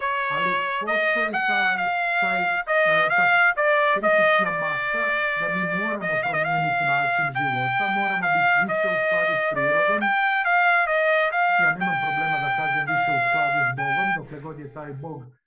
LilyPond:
\new Staff \with { instrumentName = "trumpet" } { \time 4/4 \tempo 4 = 135 cis''2 dis''4 fis''4 | f''2 dis''4 f''4 | d''4 dis''4 d''2~ | d''4. dis''8 f''16 dis''16 f''4.~ |
f''8 g''2 f''4 dis''8~ | dis''4. d''4 g''4 f''8~ | f''8 dis''4 f''4 g''4.~ | g''4 f''2 g''4 | }